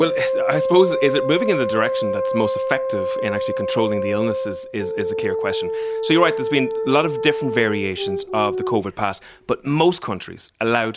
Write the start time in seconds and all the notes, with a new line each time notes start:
0.00 C5
4.79 A4
7.95 G4
8.27 F#4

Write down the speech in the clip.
Well, I suppose is it moving in the direction that's most effective in actually controlling the illness is, is, is a clear question. So you're right. There's been a lot of different variations of the COVID pass, but most countries allowed